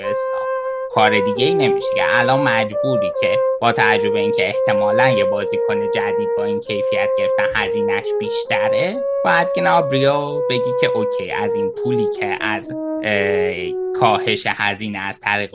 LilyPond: \new Staff \with { instrumentName = "horn" } { \time 4/4 \tempo 4 = 133 c''2 b'4 g'4 | c''2 d''4 c''4 | ais'2 c''2 | ais'2~ ais'8. c''4~ c''16~ |
c''8. ais'4 gis'8 ais'8 c''4 cis''16~ | cis''2~ cis''8. b'4~ b'16~ | b'4 ais'4 gis'4 fis'8 e'8 | dis'4 gis'4 fis'2 | }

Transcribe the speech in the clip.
اصلاح کنی. کار دیگه ای نمیشه که الان مجبوری که با تجربه اینکه احتمالا یه بازیکن جدید با این کیفیت گرفتن هزینهش بیشتره باید گنابریو بگی که اوکی از این پولی که از کاهش هزینه از طریق